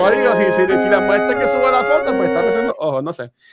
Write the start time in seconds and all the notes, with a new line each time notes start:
0.00 G#3 D#4 C5 G#5
0.68 C4 G#4 D#5 F#5
1.34 C#4 C#5 F5
2.03 C4 A#4 F#5
2.38 A#3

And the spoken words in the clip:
¿cuál digo? si, si, si la muestra que suba la foto, pues está pensando, ojo, no sé.